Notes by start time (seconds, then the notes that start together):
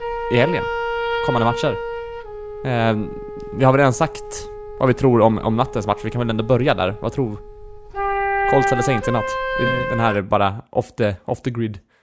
0.00 A#4
2.23 G#4
7.93 G4
9.02 C5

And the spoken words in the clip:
i helgen. Kommande matcher. Eh, vi har väl redan sagt vad vi tror om, om nattens match, vi kan väl ändå börja där. Vad tror Colts eller Saints i natt? Eh. Den här är bara off the, off the grid.